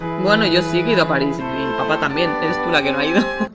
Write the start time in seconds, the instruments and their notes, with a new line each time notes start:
0.00 cello E3, saxophone E4 G#4, oboe B4
1.39 cello A3, saxophone A4, oboe C5
2.08 cello B3, saxophone D4 G4, oboe D5
2.78 cello C4, saxophone C4, oboe G#5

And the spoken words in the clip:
Bueno, yo sí que he ido a París y el papá también. Eres tú la que no ha ido.